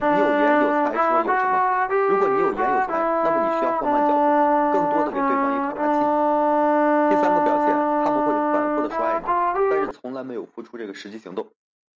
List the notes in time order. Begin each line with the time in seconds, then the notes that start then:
0.01 D4
0.93 E4
1.27 F#4
1.89 G4
2.57 F#4
2.89 E4
3.83 D4
5.12 C#4
5.76 D4
8.90 E4
9.26 F4
9.55 G4